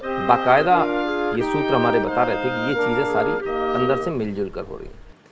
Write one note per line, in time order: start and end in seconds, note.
0.00 0.68 C4
0.00 0.65 G4
0.00 0.68 C5
0.00 0.69 D#5
0.65 1.36 D4
0.65 1.34 F4
0.65 1.04 A#4
0.65 1.37 F5
1.04 1.37 G#4
1.35 2.72 D#4
1.35 2.06 D#4
1.35 2.05 G4
1.35 2.07 G5
2.06 2.72 G#3
2.06 2.74 C5
2.06 3.43 F5
2.72 3.40 A#3
2.72 3.41 D4
2.72 3.06 A#4
3.06 3.39 G#4
3.39 4.12 D#3
3.39 4.10 A#3
3.39 4.07 G4
3.39 4.13 D#5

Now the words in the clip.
बाकायदा ये सूत्र हमारे बता रहे थे कि ये चीज़ें सारी अंदर से मिलजुल कर हो रही हैं।